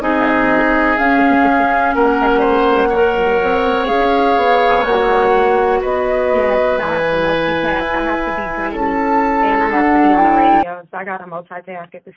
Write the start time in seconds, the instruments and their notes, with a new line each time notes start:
0.00 bassoon C4, clarinet D#4, oboe G#4, flute D#5
0.97 clarinet C#4, bassoon C#4, flute F5
1.94 bassoon A#3, oboe A#4, flute F#5
2.39 oboe C5
2.89 clarinet A#4, oboe C#5
3.43 bassoon C4
3.86 bassoon C#4, clarinet G#4, flute F5
4.36 bassoon B3
4.84 bassoon A#3, clarinet F#4, flute F#5
5.80 bassoon B3, oboe B4, flute D#5
6.77 bassoon E3, clarinet E4, flute G#5
7.77 bassoon E4
8.72 bassoon C#4, oboe A4, flute A5
9.69 bassoon D4, clarinet D4, flute F#5
10.15 clarinet E4, flute G5